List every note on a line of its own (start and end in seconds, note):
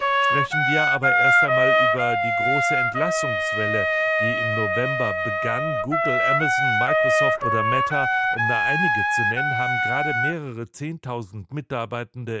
0.00 0.49 C#5
0.50 0.99 F#5
1.02 1.47 F5
1.47 1.96 D#5
1.97 2.94 F5
2.94 5.89 D#5
5.91 6.39 E5
6.39 6.87 F#5
6.87 7.36 D#5
7.41 7.90 C#5
7.90 8.37 F#5
8.37 9.35 G#5
9.35 10.33 F#5